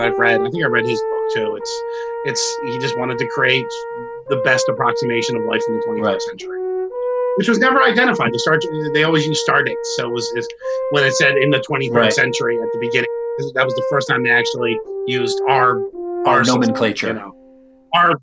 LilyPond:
\new Staff \with { instrumentName = "horn" } { \time 4/4 \tempo 4 = 113 g'4 a'2 ais'4~ | ais'1 | c''4 ais'2. | fis'4 b'4 ais'2~ |
ais'1 | c''2 ais'2~ | ais'4. c''4 ais'4 a'8 | g'2 f'4 c'4 | }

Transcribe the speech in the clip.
I've read, I think I read his book too. It's it's he just wanted to create the best approximation of life in the 21st century, which was never identified. The start they always use star dates, so it was is when it said in the 23rd Right. century at the beginning. That was the first time they actually used our Our system, nomenclature. you know, our